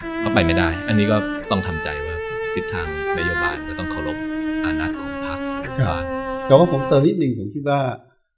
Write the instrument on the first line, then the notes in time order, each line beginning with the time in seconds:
cello
0.01 E4
0.72 D4
1.43 A4
2.84 G4
3.17 F4
3.53 D#4
4.94 C#4
5.66 C4